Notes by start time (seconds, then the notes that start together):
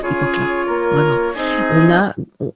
0.00 C#3 F4 G#4 C#5
0.66 A#3 A#4
1.33 C4 D#4 G#4 D#5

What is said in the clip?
cette époque-là, vraiment. On a,